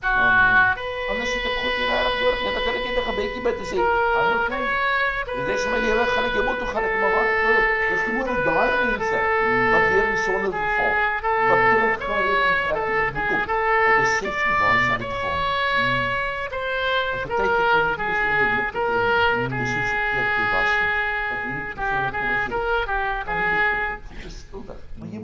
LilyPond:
\new Staff \with { instrumentName = "oboe" } { \time 4/4 \tempo 4 = 80 fis'4 b'2.~ | b'4 ais'4 cis''4 b'4~ | b'4 a'2 b'4 | a'2 gis'4 a'4 |
cis''4 a'8 gis'8 a'4 d''4 | cis''2 c''4 ais'4 | gis'4 ais'4 gis'2~ | gis'4 g'8 gis'8 ais'8 g'8 gis'4 | }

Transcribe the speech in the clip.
Amen. Anders het ek God nie regtig nodig nie. Dan kan ek net 'n gebedjie bid en sê, "I'm okay. Vir die res van my lewe gaan ek hemel toe gaan, ek maar wat ek wil." Dis gewoonlik daai mense Mm. wat weer in sonde verval, wat teruggly in ongeregtigheid. En hoekom? Hy besef nie waar hy uitgehaal nie. Mm. Want baie keer kan jy dit nie eens oor jou lippe bring nie. Mm. Dis hoe verkeerd jy was nie. Dat hierdie persone kom en sê, "Ek kan nie dit bid nie. Ek voel te skuldig." Maar jy Mm.